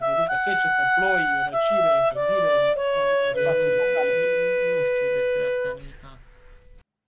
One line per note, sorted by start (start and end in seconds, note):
0.00 0.28 E5
0.28 1.50 F#5
1.51 2.12 E5
2.14 2.75 D5
2.75 3.34 C#5
3.34 5.79 B4